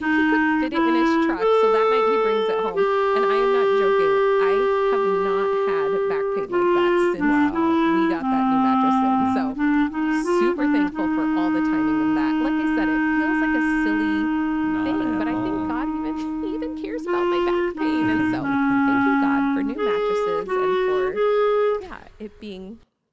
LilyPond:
\new Staff \with { instrumentName = "clarinet" } { \time 4/4 \tempo 4 = 88 dis'4 e'4 a'2 | g'1~ | g'4. f'4 d'8 e'4 | c'2 d'8 dis'8 f'8 d'8 |
dis'1~ | dis'1~ | dis'4 f'4 dis'4 cis'4~ | cis'4 gis'4 fis'4 gis'4 | }